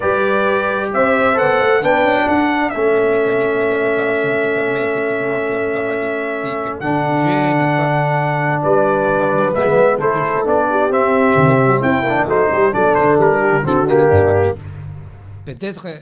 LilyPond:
<<
  \new Staff \with { instrumentName = "trumpet" } { \time 4/4 \tempo 4 = 132 d''2 e''4 fis''4 | g''4 fis''4 e''2~ | e''1~ | e''2. fis''4~ |
fis''2. d''4~ | d''4 e''4 c''4 d''4 | e''2 g''4 c''4 | d''8 c''8 ais'4 a'8 g'4. | }
  \new Staff \with { instrumentName = "horn" } { \time 4/4 b'2 c''2 | b'4 a'2.~ | a'1~ | a'1~ |
a'2. b'4~ | b'2 a'4. g'8~ | g'2 e'4 fis'8 g'8 | a'4. g'8 fis'4 d'4 | }
  \new Staff \with { instrumentName = "trombone" } { \time 4/4 g'2. a'4 | d'2 cis'2~ | cis'1~ | cis'2. d'4~ |
d'1~ | d'4 b4 e'4 d'4 | c'2~ c'8 d'8 dis'4 | d'2 c'8 ais4. | }
  \new Staff \with { instrumentName = "tuba" } { \time 4/4 g2 c'4 b8 a8 | b8 cis'8 d'4 a2~ | a1~ | a2. d4~ |
d2. g4~ | g4 gis4 a4 b4 | c'4 c4 c'8 ais8 a8 g8 | fis8 d8 g4 d4 g,4 | }
>>